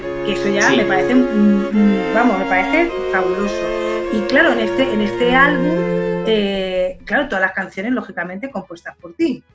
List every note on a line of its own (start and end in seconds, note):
0.00 1.15 C#3
0.00 1.74 F4
0.00 1.72 G#4
0.00 1.73 C#5
1.15 1.73 C#4
1.72 2.30 C4
1.72 2.32 D#4
1.72 2.30 A4
1.72 2.88 F5
2.30 3.45 A#3
2.30 2.87 C#4
2.30 2.87 A#4
2.87 3.45 F#4
2.87 4.60 C5
2.87 4.03 D#5
3.46 4.03 A3
3.46 6.37 F4
4.03 4.61 A#3
4.03 5.16 C#5
4.62 5.19 A#2
4.62 5.74 A#4
5.16 6.37 F3
5.16 6.32 C5
5.74 6.32 A4